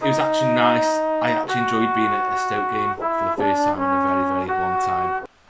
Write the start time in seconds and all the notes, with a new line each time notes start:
0.01 D#4
1.48 F#4
3.00 E4
3.40 D4
3.76 C#4
4.48 F#4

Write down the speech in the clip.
It was actually nice. I actually enjoyed being at a Stoke game for the first time in a very, very long time.